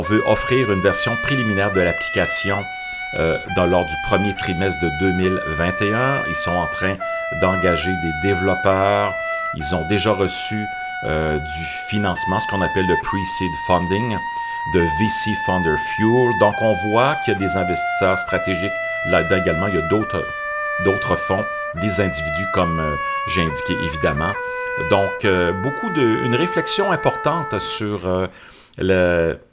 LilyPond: \new Staff \with { instrumentName = "trumpet" } { \time 4/4 \tempo 4 = 69 cis''4 d''4 e''4 fis''4 | g''4 fis''4 d''2 | e''4 fis''4 e''4 fis''4~ | fis''2 a''4 ais''4~ |
ais''4 a''2 g''4 | f''4 e''2 d''4~ | d''4 e''4 cis''4 b'8 cis''16 d''16 | b'4 a'2. | }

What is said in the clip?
veut offrir une version préliminaire de l'application euh, lors du premier trimestre de 2021. Ils sont en train d'engager des développeurs. Ils ont déjà reçu euh, du financement, ce qu'on appelle le pre-seed funding de VC Funder Fuel. Donc, on voit qu'il y a des investisseurs stratégiques là-dedans également. Il y a d'autres fonds, des individus comme euh, j'ai indiqué évidemment. Donc, euh, beaucoup de, une réflexion importante sur euh,